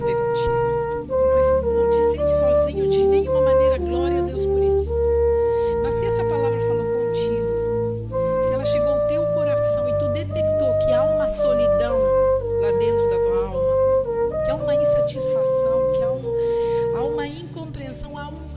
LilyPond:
\new Staff \with { instrumentName = "horn" } { \time 4/4 \tempo 4 = 111 ais'2 c''4 ais'4 | d''4 g'4 c''4 f'4 | g'4 ais'2.~ | ais'2. c''4 |
d''2. dis''4~ | dis''4 d''4 c''4 ais'4~ | ais'4 c''4 ais'8 dis''8 d''4 | c''2 ais'2 | }